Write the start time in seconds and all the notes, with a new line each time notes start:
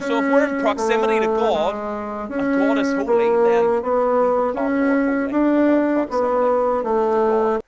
0.00 C#4
0.76 A3
1.53 G#3
2.29 C#4
3.06 A#3
3.82 B3
4.53 C#4
5.31 D4
6.10 B3
6.83 A3